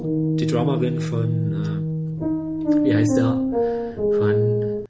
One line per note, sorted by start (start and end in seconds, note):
0.00 2.21 D#3
2.21 2.64 D#4
2.64 3.08 D4
3.08 3.52 C4
3.52 3.96 A#3
3.96 4.84 G#3